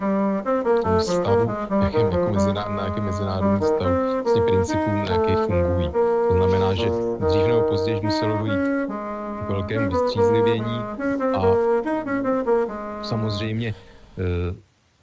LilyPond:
\new Staff \with { instrumentName = "bassoon" } { \time 4/4 \tempo 4 = 142 g4 c'8 ais8 a8 f8 ais8 gis8 | g8 dis8 f8 g8 gis2 | g8 dis8 c'4 ais4 dis'4 | a4 f4 ais2 |
ais,4 dis2 dis'4 | cis'4 gis2 cis'8 b8 | ais4 gis4 cis'8 c'8 ais4 | dis'8 cis'8 c'8 ais8 gis2 | }